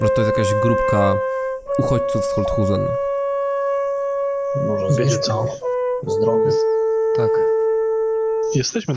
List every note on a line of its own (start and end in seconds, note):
0.00 1.63 C5
1.66 5.61 C#5
5.61 6.02 B4
6.06 8.63 A4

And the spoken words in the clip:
że to jest jakaś grupka uchodźców z Holthusen. Może Wiecie co? z drogi. Tak. Jesteśmy